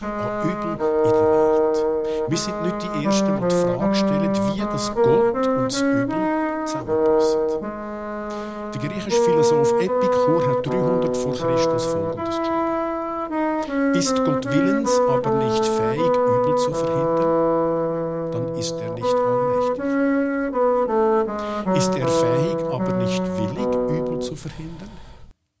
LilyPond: \new Staff \with { instrumentName = "bassoon" } { \time 4/4 \tempo 4 = 79 gis4 dis2 gis4 | g8 f8 g4 gis8 ais8 c'8 cis'8 | dis'4 dis4 gis2 | ais4 b4 b,4 e4 |
e'4. dis'8 cis'8 c'8 cis'8 b8 | a4 b4 e2~ | e4 b4 cis'4 b8 a8 | gis8 fis8 e4 fis4 b,4 | }